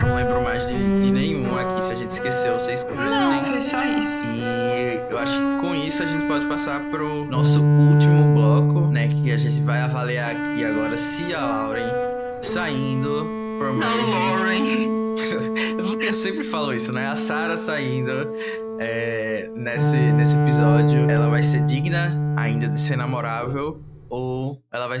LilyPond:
\new Staff \with { instrumentName = "double bass" } { \time 4/4 \tempo 4 = 82 b4 g4 fis4 b4 | cis'4 d'4 b4 cis'4 | d'2 d2~ | d2 d'4. cis'8 |
b4 a2.~ | a1~ | a2. d4~ | d1 | }